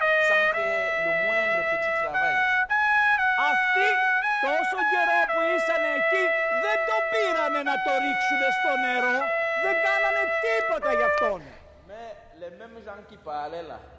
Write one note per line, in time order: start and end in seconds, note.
0.00 0.53 D#5
0.53 2.11 E5
2.12 2.65 F#5
2.68 3.17 G#5
3.17 4.22 F#5
4.22 4.47 G#5
4.47 4.74 F#5
4.76 5.28 G#5
5.28 7.65 E5
7.65 9.20 F#5
9.20 10.78 E5
10.81 11.34 D5